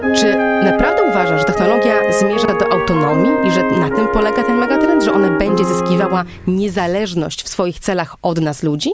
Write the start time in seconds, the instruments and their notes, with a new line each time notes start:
0.00 tuba C4, trombone G#4, horn D#5, trumpet G#5
0.38 trumpet G5
0.78 tuba C#4, trumpet F5
1.15 horn C#5
1.54 tuba G#3, horn C5, trumpet D#5
2.32 tuba A#3, horn A#4, trumpet C#5
2.70 trombone G4
2.94 trombone F4
3.09 tuba C4, trombone D#4, trumpet C5
3.51 horn G#4
3.90 tuba C#4, trombone F4, trumpet A#4
4.66 tuba D#4, trombone D#4, horn G4
5.05 trombone C#4
5.43 tuba F3, trombone C4, horn G#4, trumpet G#4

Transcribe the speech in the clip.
Czy naprawdę uważasz, że technologia zmierza do autonomii i że na tym polega ten megatrend, że ona będzie zyskiwała niezależność w swoich celach od nas ludzi?